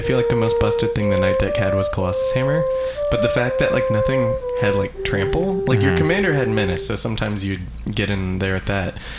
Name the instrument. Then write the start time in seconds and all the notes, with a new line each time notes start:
horn
0.00 A#4
0.96 C5
1.46 D5
1.98 C5
2.95 D5
3.44 C5
4.41 B4
4.94 G4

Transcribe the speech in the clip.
feel like the most busted thing the knight deck had was Colossus Hammer, but the fact that like nothing had like trample, like your Mhm. commander had menace, so sometimes you'd get in there at that.